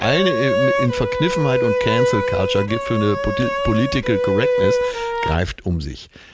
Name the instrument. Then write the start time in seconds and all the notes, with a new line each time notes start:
violin
0.00 C#5
0.88 B4
2.67 C#5
4.03 B4
4.93 A#4